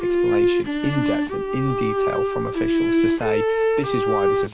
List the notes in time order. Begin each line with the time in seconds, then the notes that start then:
0.00 F4
0.65 D4
1.29 G4
2.54 E4
3.21 A4
3.83 G4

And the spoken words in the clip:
explanation in depth and in detail from officials to say this is why this has